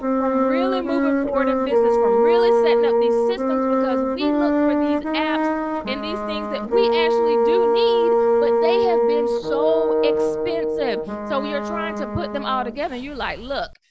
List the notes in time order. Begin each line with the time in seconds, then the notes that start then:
0.00 C4
0.83 C#4
1.31 C4
1.69 A#3
3.36 C4
4.18 D4
5.03 D#4
5.84 G#3
6.70 A#3
9.42 D#3
11.05 G#3